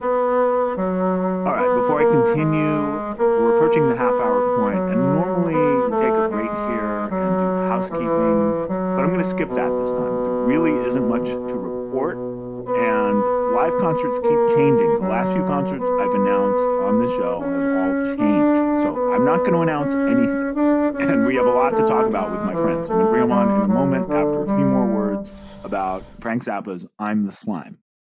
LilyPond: \new Staff \with { instrumentName = "bassoon" } { \time 4/4 \tempo 4 = 76 b4 fis4 b8 ais8 gis4 | ais4 b4 fis4 b8 a8 | gis4 fis4 e4 fis4 | b,1 |
b2 ais4 fis4 | b2 cis'4 d'4 | b4 cis'4 d'8 cis'8 b8 a8 | gis8 e8 a8 g8 fis8 d8 g4 | }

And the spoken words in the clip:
All right, before I continue, we're approaching the half hour point, and normally we take a break here and do housekeeping. But I'm going to skip that this time. There really isn't much mm. to report. And live concerts keep changing. The last few concerts I've announced on the show have all changed. So I'm not going to announce anything. And we have a lot to talk about with my friends. I'm going to bring them on in a moment after a few more words about Frank Zappa's I'm the Slime.